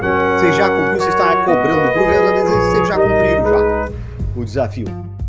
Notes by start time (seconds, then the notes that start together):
0.00 F#3 C#4 A#4 F#5
0.98 F#4 C#5
1.46 B3 B4 D#5
1.73 A#3
1.94 G#3 G#4
2.19 F#3
2.42 F3 C#5
2.92 G3 D#4 A#4 D#5
3.42 G#3 G#4 B4